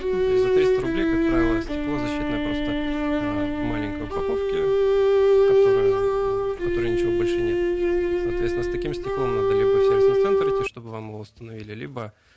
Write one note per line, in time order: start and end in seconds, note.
0.00 0.82 F#4
0.83 1.65 E4
1.67 4.10 D4
4.10 6.56 G4
6.58 9.03 F4
9.03 10.67 G4